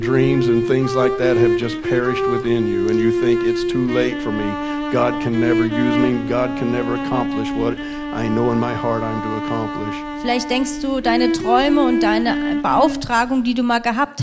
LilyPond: \new Staff \with { instrumentName = "viola" } { \time 4/4 \tempo 4 = 147 f'2 g'4 f'4 | dis'8 f'8 g'4 f'2~ | f'4. dis'8 d'2~ | d'4 e'4 d'4 cis'4~ |
cis'2. d'4~ | d'1~ | d'2. e'4 | fis'8 e'4. d'4 cis'4 | }